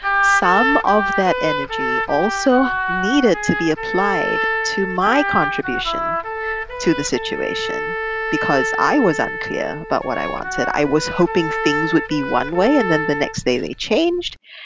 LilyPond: \new Staff \with { instrumentName = "oboe" } { \time 4/4 \tempo 4 = 144 g'4 a'4 g'4 b'4 | a'4 g'4 fis'2 | gis'4 a'2. | g'4. fis'8 e'4 a'4 |
b'4 a'2.~ | a'1 | cis''4 fis'4 b'4 a'4~ | a'4 b'4 a'2 | }